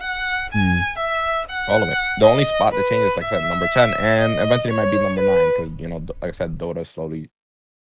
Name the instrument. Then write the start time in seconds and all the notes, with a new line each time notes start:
violin
0.00 F#5
0.51 G#5
0.96 E5
1.48 F#5
2.21 D#5
2.71 B4
3.21 E5
4.18 D#5
4.69 C#5
5.16 B4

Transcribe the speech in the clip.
Hmm. All of it. The only spot that changes, like I said, number 10, and eventually might be number nine, because you know, like I said, Dota slowly,